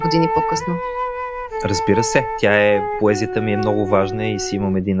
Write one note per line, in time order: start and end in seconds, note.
0.00 0.59 A4
0.59 1.49 B4
1.50 2.40 A4
2.41 3.01 G#4
3.02 4.81 F#4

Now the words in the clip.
години по-късно. Разбира се, тя е, поезията ми е много важна и си имам един